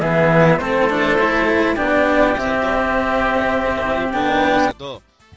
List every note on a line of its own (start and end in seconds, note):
0.00 0.58 E3
0.00 0.60 B3
0.00 0.59 G#4
0.00 0.58 E5
0.58 1.76 A3
0.58 0.89 C4
0.58 1.74 A4
0.58 1.75 C5
0.89 1.18 D4
1.19 1.76 E4
1.74 2.36 B3
1.74 2.34 D4
1.74 4.69 G4
1.74 2.35 D5
2.36 4.13 C4
2.36 4.12 E5
4.12 4.71 B3
4.12 4.71 D4
4.12 4.70 G5